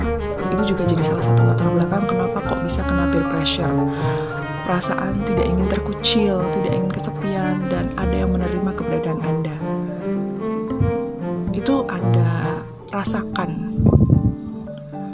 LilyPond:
\new Staff \with { instrumentName = "double bass" } { \time 4/4 \tempo 4 = 150 ais8 gis8 fis4 f8 dis8 ais,4 | f4 ais4 c'4 cis'4~ | cis'4 cis4 dis4 dis'4 | c'4 ais4 gis4 ais4 |
dis2 dis'8 d'8 c'4 | ais4 gis4 ais4 dis4 | f4 g4 a4 ais4 | f4 ais4 ais,4 dis4 | }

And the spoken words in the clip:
itu juga jadi salah satu latar belakang kenapa kok bisa kena peer pressure. Perasaan tidak ingin terkucil tidak ingin kesepian dan ada yang menerima keberadaan anda. Itu anda rasakan